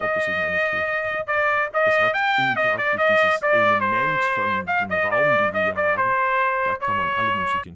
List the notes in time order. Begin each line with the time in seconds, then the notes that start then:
0.00 D#5
1.26 D5
1.73 D#5
2.13 G5
2.55 D#5
2.77 D5
2.97 D#5
3.42 D5
3.80 C5
4.66 F5
4.89 D#5
5.10 D5
5.53 D#5
5.76 D5
5.97 C5
6.80 C#5